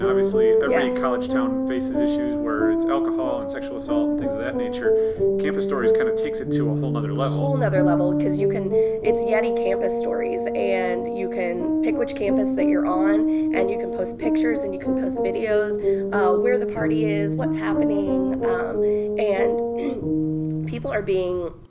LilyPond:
\new Staff \with { instrumentName = "tuba" } { \time 4/4 \tempo 4 = 93 g8 a8 b4 c'4 d'4 | e'4 cis'4 d'8 cis'8 b8 a8 | g4 a4 d2 | d'4 g8 a8 ais2~ |
ais2 dis'8 cis'8 c'8 d'8 | dis'4 ais4 dis'8 cis'8 c'8 ais8 | gis8 g8 gis4 dis4 dis'8 d'8 | c'8 ais8 gis4 ais4 dis4 | }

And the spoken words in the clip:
Now, obviously, every Yes. college town faces issues where it's alcohol and sexual assault and things of that nature. Campus stories kind of takes it to a whole nother level. whole nother level because you can it's yeti campus stories and you can pick which campus that you're on and you can post pictures and you can post videos uh, where the party is what's happening um, and people are being